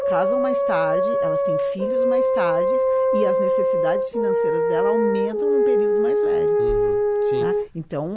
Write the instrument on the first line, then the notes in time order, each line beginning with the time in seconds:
horn
0.00 C#5
1.78 C5
4.13 A#4
5.30 G#4